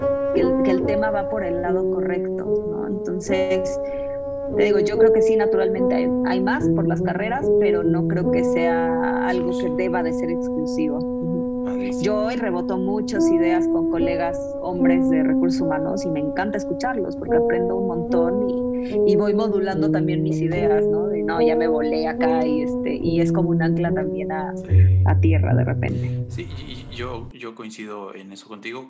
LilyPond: \new Staff \with { instrumentName = "tuba" } { \time 4/4 \tempo 4 = 73 cis'8 c'8 cis'4 fis4 gis4 | cis'4. gis8 a4 b4 | e8 fis8 gis8 e8 b2~ | b1 |
e'4 cis'4 c'4 cis'4~ | cis'4 ais4 b4 gis4 | dis4 gis4 ais4 b4 | e4 fis4 fis,4 b,4 | }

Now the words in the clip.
que, el, que, el, tema va por el lado correcto, ¿no? Entonces, te digo, yo creo que sí, naturalmente hay, hay, más por las carreras, pero no creo que sea algo que deba de ser exclusivo. Yo hoy reboto muchas ideas con colegas hombres de recursos humanos y me encanta escucharlos porque aprendo un montón y, y voy modulando también mis ideas, ¿no? De no, ya me volé acá y, este, y es como un ancla también a, a tierra de repente. Sí, y yo, yo coincido en eso contigo.